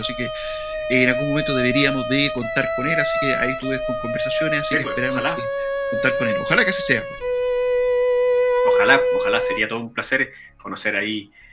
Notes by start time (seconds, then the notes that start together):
0.00 D#5
2.41 E5
3.62 D#5
4.83 C#5
7.21 B4